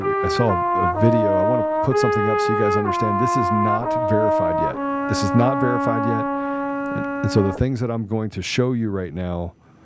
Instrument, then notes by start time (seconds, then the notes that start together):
trombone
0.00 G4
0.48 F4
0.94 D#4
1.90 G#4
2.84 F4
3.84 D#4
4.73 C#4